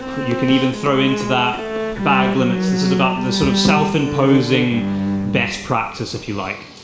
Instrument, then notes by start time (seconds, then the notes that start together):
cello
0.00 C4
0.73 G#3
1.56 A3
1.98 G3
2.36 F#3
3.17 G3
3.94 D3
4.70 G2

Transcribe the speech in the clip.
you can even throw into that bag limits. This is about the sort of self imposing best practice, if you like.